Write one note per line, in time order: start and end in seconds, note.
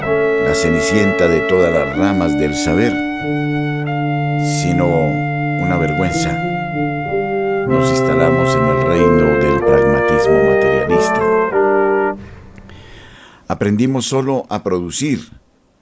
0.00 1.92 A3
0.00 1.95 C#4
0.00 7.02 A4
0.00 1.93 E5
1.92 3.20 D4
1.92 7.67 D4
1.92 3.85 F#5
3.20 6.07 D3
3.86 7.69 F5
6.10 6.41 E3
6.41 6.72 F3
6.72 7.04 D3
7.04 7.65 G3
7.04 8.96 G4
7.65 8.93 C3
7.65 9.58 C4
7.65 8.97 E5
8.95 9.59 A3
8.95 10.24 F4
8.95 9.61 C5
9.59 10.22 A#3
9.59 10.87 A#3
9.59 10.24 D5
10.22 10.86 G3
10.22 10.84 G4
10.22 10.88 D#5
10.84 11.50 F#3
10.84 11.51 A3
10.84 11.48 A4
10.84 11.20 D5
11.20 11.51 C5
11.50 12.14 G3
11.50 12.16 D4
11.50 12.15 G4
11.50 12.15 A#4